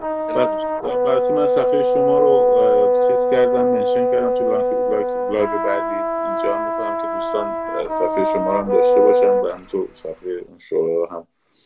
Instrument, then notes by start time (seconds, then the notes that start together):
trombone
0.00 D#4
0.86 B3
5.38 E4
7.85 D#4
8.65 B3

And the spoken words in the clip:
برای من صفحه شما رو چیز کردم منشن کردم تو live بعدی اینجا می‌کنم که دوستان صفحه شما رو هم داشته باشن و همینطور صفحه اون شورا رو هم